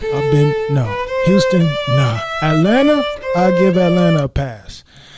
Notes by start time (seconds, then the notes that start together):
0.01 A4
0.84 B4
1.06 C5
1.60 D5
2.14 E5
2.64 D5
3.22 C5
3.73 D5